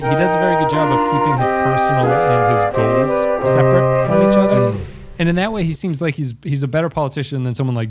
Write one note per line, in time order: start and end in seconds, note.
0.00 0.69 D#4
0.00 0.71 D#4
0.00 1.35 A#4
0.00 0.68 G5
0.69 1.35 D4
0.69 1.39 F4
0.69 1.37 A#5
1.35 2.03 C4
1.35 2.02 G4
1.35 2.05 D#5
1.35 2.04 G5
2.02 2.71 B3
2.02 2.70 G#4
2.02 2.72 D5
2.02 2.71 F5
2.71 3.39 C4
2.71 4.75 G4
2.71 3.05 C5
2.71 3.06 D#5
3.06 3.39 B4
3.06 3.40 D5
3.41 4.05 C3
3.41 4.07 C5
3.41 4.06 D#5
4.05 4.72 G3
4.05 4.75 B4
4.05 4.74 D5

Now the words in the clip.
he does a very good job of keeping his personal and his goals separate from each other and in that way, he seems like he's he's a better politician than someone like